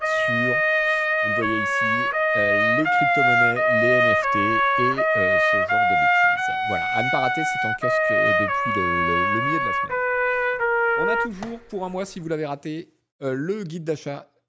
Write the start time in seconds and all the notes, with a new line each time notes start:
0.00 D#5
1.41 C#5
2.12 D#5
2.84 F5
3.55 D#5
4.23 C#5
4.96 D#5
5.68 F5
6.36 F#5
7.81 D#5
8.47 C#5
9.89 B4
10.59 A#4